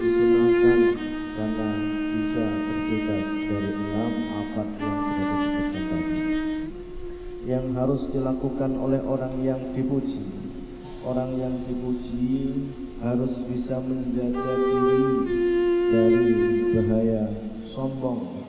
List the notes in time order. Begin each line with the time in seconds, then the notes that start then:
0.00 F4
0.96 D#4
4.80 D4
5.73 D#4
6.67 F4
14.33 G4
15.24 F4